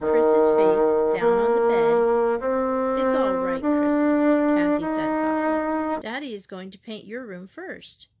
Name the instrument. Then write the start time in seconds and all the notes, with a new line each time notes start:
bassoon
0.00 D#3
1.19 A#3
2.39 C4
3.61 D4
4.80 D#4